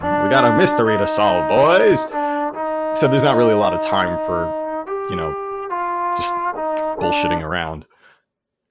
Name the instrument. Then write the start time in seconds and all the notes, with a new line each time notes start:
trombone
0.01 D4
0.84 D#4
2.11 D4
2.54 D#4
4.86 G4
5.70 F4
6.55 D#4
6.99 D4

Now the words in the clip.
You know, we got a mystery to solve, boys. So there's not really a lot of time for, you know, just bullshitting around.